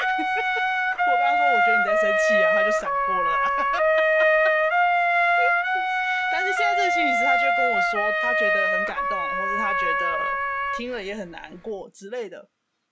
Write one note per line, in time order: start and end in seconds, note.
0.00 0.94 F#5
0.98 1.86 F5
1.86 2.80 D#5
2.85 3.77 C#5
3.77 4.70 D#5
4.70 5.63 F5
5.63 6.56 F#5
6.56 7.95 F5
7.95 8.88 D#5
8.95 10.82 C#5